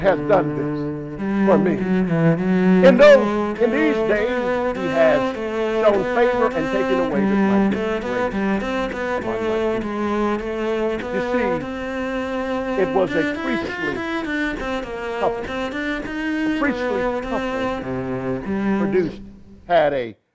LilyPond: \new Staff \with { instrumentName = "cello" } { \time 4/4 \tempo 4 = 101 d2 g4 fis8 e8 | fis4 gis4 a4 b4 | c'4 a4 b4 c'4 | g4 a8 b8 g8 c'8 b8 a8~ |
a8 gis4 a4 b4 c'8~ | c'2 d'8 e'8 f'8 e'8 | d'8 c'8 ais4 c'8 d'8 dis'4 | b4 c'4 c4 g4 | }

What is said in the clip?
has done this for me. In those in these days, he has shown favor and taken away my disgrace among my people. You see, it was a priestly couple. A priestly couple produced, had a